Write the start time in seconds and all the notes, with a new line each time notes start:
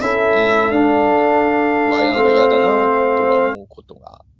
0.00 C#4 E4 A4 E5
0.70 D4 F5
2.12 A3 C4 C5